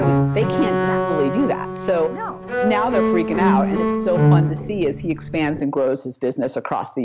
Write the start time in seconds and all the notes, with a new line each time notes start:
0.00 C#3
0.41 F#3
2.49 B3
2.92 A3
3.36 G3
3.75 A3
4.16 D3